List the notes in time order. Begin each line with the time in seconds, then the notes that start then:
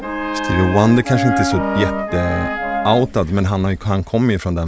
0.00 G#3 D#4 C5 G#5
1.03 C#4 G#4 F5
1.50 G3 A#4 D#5
2.07 G#3 C4 G#4
2.55 C#3 G#3 F5